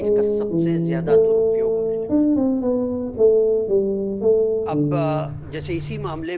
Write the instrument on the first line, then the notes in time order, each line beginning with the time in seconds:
tuba
0.00 G#3
0.50 E3
1.06 A3
2.09 D4
2.35 C4
2.61 B3
3.17 A3
3.68 G3
4.20 A3
4.71 D3